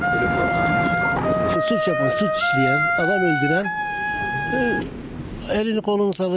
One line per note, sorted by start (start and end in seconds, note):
0.00 1.20 F5
1.22 2.40 D#5
2.40 3.00 F5
3.00 3.60 F#5
3.63 4.82 G#5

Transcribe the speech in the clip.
Suç yapan, suç işleyen, adam öldüren elini kolunu